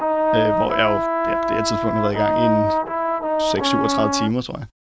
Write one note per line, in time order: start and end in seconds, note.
0.00 0.68 D#4
0.68 2.13 E4
2.14 2.86 D#4
2.86 3.22 E4
3.22 3.58 D#4
3.59 4.31 C#4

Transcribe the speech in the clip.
øh, hvor jeg jo ja, på det her tidspunkt har været i gang i en 6-37 timer, tror jeg.